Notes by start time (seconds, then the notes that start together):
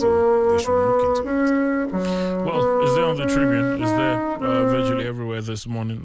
0.00 A#3
0.63 B3
1.23 C#4
1.92 F#3
2.51 B3
3.18 C#4
3.78 D#4
4.40 C4